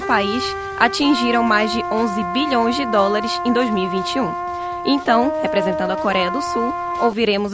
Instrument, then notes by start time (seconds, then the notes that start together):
trombone
0.00 G4
1.02 F4
5.06 D#4
6.09 F4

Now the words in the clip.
país atingiram mais de 11 bilhões de dólares em 2021. Então, representando a Coreia do Sul, ouviremos